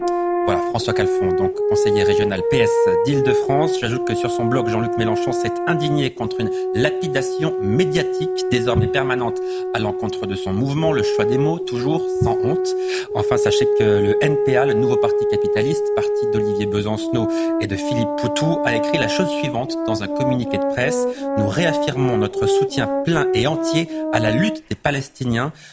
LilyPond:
\new Staff \with { instrumentName = "horn" } { \time 4/4 \tempo 4 = 78 f'4 fis'4 gis'4 ais'4 | gis'8 fis'8 f'2. | fis'1~ | fis'2 gis'4 fis'4~ |
fis'4 gis'2.~ | gis'2 e'4 d'4~ | d'4. e'8 d'8 cis'8 b8 cis'8 | d'8 fis'8 g'8 cis'8 fis'8 e'8 dis'4 | }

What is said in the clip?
Voilà, François Calfon, donc conseiller régional PS d'Île-de-France. J'ajoute que sur son blog, Jean-Luc Mélenchon s'est indigné contre une lapidation médiatique désormais permanente à l'encontre de son mouvement. Le choix des mots, toujours sans honte. Enfin, sachez que le NPA, le nouveau parti capitaliste, parti d'Olivier Besancenot et de Philippe Poutou, a écrit la chose suivante dans un communiqué de presse. Nous réaffirmons notre soutien plein et entier à la lutte des Palestiniens